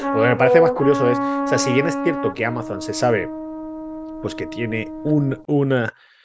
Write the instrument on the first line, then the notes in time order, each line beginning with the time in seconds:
trombone
0.00 C#4
0.36 B3
0.79 C#4
2.35 D#4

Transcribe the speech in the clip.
Lo que me parece más curioso es, o sea, si bien es cierto que Amazon se sabe, pues que tiene un, una,